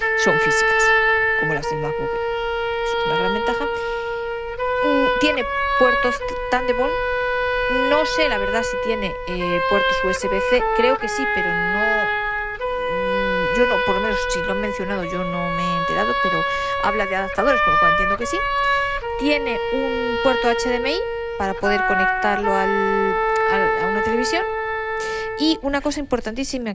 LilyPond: \new Staff \with { instrumentName = "oboe" } { \time 4/4 \tempo 4 = 75 a'2 ais'2~ | ais'4.~ ais'16 b'4 cis''4 b'16~ | b'2.~ b'8. c''16~ | c''8. b'8 a'8 gis'2 b'16~ |
b'2~ b'8. cis''4~ cis''16~ | cis''4.~ cis''16 d''4 cis''4 ais'16~ | ais'2. fis'4 | a'1 | }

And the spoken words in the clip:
son físicas, como las del MacBook. Eso es una gran ventaja. Mm, tiene puertos Thunderbolt. No sé, la verdad, si tiene eh, puertos USB-C. Creo que sí, pero no. Mm, yo no, por lo menos si lo han mencionado, yo no me he enterado, pero habla de adaptadores, con lo cual entiendo que sí. Tiene un puerto HDMI para poder conectarlo a una televisión y una cosa importantísima